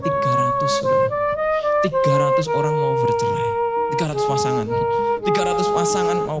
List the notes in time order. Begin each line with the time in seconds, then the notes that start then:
0.00 C#5
0.82 C5
1.09 D5
1.35 D#5
1.61 D5
1.91 C5
2.44 A#4
4.10 G#4
4.65 A#4
5.19 G#4